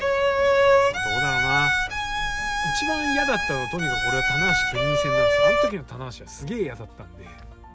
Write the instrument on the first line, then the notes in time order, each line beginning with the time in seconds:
violin
0.00 C#5
0.93 F#5
1.90 G#5
3.78 F#5
4.74 D5